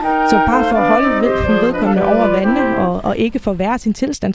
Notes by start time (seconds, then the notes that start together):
0.00 D#4 A#4 G5
0.49 A3 C5 F5
0.74 B3 D4 D5
0.97 C4 D#4 D#5
1.22 G4 C5
1.44 F3 G#4 D5
1.70 D4 B4 D#5
1.83 A4 F5
1.94 G3 G4 B4 D5
2.16 F4
2.41 C3 E4 G4 C5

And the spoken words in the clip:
så bare for at holde ved, vedkommende over vande og, og ikke forværre sin tilstand,